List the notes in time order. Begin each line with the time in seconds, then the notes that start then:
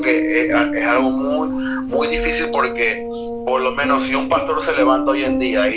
0.00 D#4
0.50 D4
0.96 C4
1.90 A#3
3.82 C4
4.32 C#4
4.76 D4
5.25 C4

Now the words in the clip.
que es, algo muy, muy difícil porque por lo menos si un pastor se levanta hoy en día y